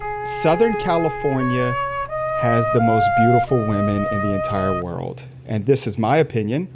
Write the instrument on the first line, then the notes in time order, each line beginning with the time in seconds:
flute
0.00 G#4
1.38 C#5
2.08 D#5
2.77 F5
3.46 D#5